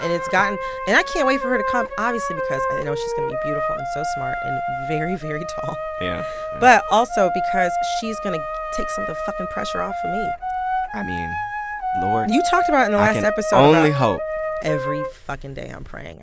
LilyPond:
\new Staff \with { instrumentName = "flute" } { \time 4/4 \tempo 4 = 127 c''2 cis''4 c''4 | cis''4 c''4 ais'4 dis''4 | f''2. dis''4~ | dis''2. f''4~ |
f''4 dis''2.~ | dis''4 f''4 fis''4 gis''4~ | gis''4 fis''4 f''4 dis''4~ | dis''4 cis''4 dis''4 c''4 | }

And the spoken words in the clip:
And it's gotten, and I can't wait for her to come, obviously, because I know she's going to be beautiful and so smart and very, very tall. yeah. But also because she's going to take some of the fucking pressure off of me. I mean, Lord, You talked about it in the I last can episode. only hope. every fucking day I'm praying.